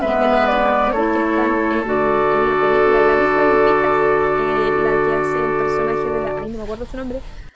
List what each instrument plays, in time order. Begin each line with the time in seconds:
0.00 bassoon G#3, clarinet B3, oboe B4, flute E5
0.46 flute D5
0.91 bassoon A3, clarinet E4, oboe A4, flute C#5
1.85 bassoon D3, clarinet F#4, flute D5